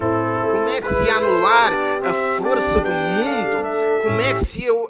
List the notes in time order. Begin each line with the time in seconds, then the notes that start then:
0.00 A2 C4 E4 A4
0.41 A3
0.81 G#3 E4 B4
1.21 A3 C5
1.41 A4
1.61 B3 D4 G4 D5
1.99 C4 E5
2.43 D4 D5
2.82 B3 G5
3.24 A3 A4 F5
3.42 G3
3.61 A3 E5
4.03 A2 C#4
4.25 G4